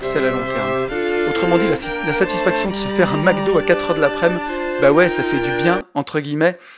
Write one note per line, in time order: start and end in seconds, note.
0.00 0.88 C3
0.00 0.45 G3
0.00 0.89 C5
0.00 0.88 E5
0.46 0.91 G4
0.88 1.33 D4
0.88 1.33 F4
0.88 1.79 A4
0.88 1.77 F5
1.33 1.79 C4
1.33 1.78 E4
1.81 2.26 A#3
1.81 2.69 D4
1.81 2.22 A#4
1.81 2.22 G5
2.22 2.68 A3
2.22 2.67 C5
2.22 2.66 A5
2.68 3.57 G3
2.68 4.47 G4
2.68 4.47 D5
2.68 3.58 A#5
3.57 4.91 D4
3.57 4.92 A5
4.47 5.81 F4
4.47 4.92 C5
4.92 5.37 D#4
4.92 5.81 A#4
4.92 5.81 G5
5.41 5.81 D4